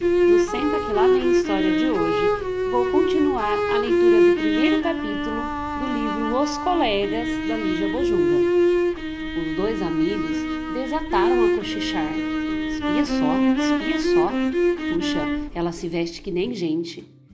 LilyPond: \new Staff \with { instrumentName = "viola" } { \time 4/4 \tempo 4 = 124 f'4 gis'4 fis'8 f'8 dis'4 | gis'4 fis'2 gis'4 | f'4 dis'4 d'2~ | d'2~ d'8 dis'4.~ |
dis'8 f'2 dis'4.~ | dis'2. f'4 | dis'2~ dis'8 d'8 c'4 | d'8 dis'8 f'8 c'8 f'8 dis'8 d'4 | }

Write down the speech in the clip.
No Senta que lá vem história de hoje, vou continuar a leitura do primeiro capítulo do livro Os Colegas da Lígia Bojunga. Os dois amigos desataram a cochichar. Espia só, espia só. Puxa, ela se veste que nem gente.